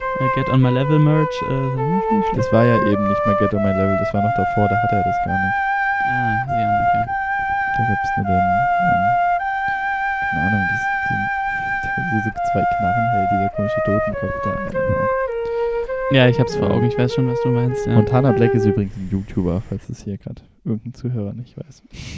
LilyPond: \new Staff \with { instrumentName = "flute" } { \time 4/4 \tempo 4 = 102 c''4 b'2 a'4 | c''4 d''4 e''4 f''4~ | f''4 g''2 f''4 | g''2 f''2 |
g''1~ | g''4 f''2 dis''4 | cis''4 c''4 ais'4 c''8 ais'8 | gis'4 ais'4 gis'4 g'4 | }